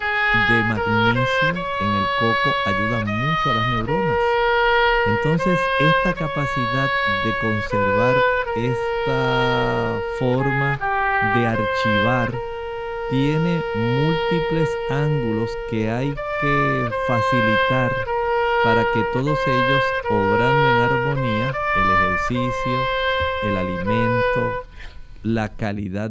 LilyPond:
\new Staff \with { instrumentName = "oboe" } { \time 4/4 \tempo 4 = 78 gis'4 ais'8 c''8 cis''2 | dis''4 ais'2 c''4 | cis''2 b'4 ais'4~ | ais'4. gis'8 g'4 c''4 |
ais'1~ | ais'4 d''4 c''4. ais'8~ | ais'4 c''4 ais'4. c''8 | d''4 c''2 b'4 | }